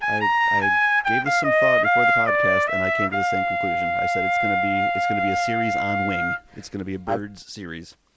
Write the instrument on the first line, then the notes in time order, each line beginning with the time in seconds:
trumpet
0.00 G#5
0.21 A#5
0.61 G#5
1.04 G5
1.25 F5
1.44 D#5
1.84 F5
2.26 D5
2.67 E5
3.11 F5